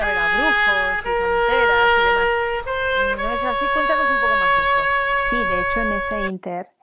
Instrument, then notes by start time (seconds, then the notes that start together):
oboe
0.00 G#4
1.04 A#4
2.66 C5
3.17 C#5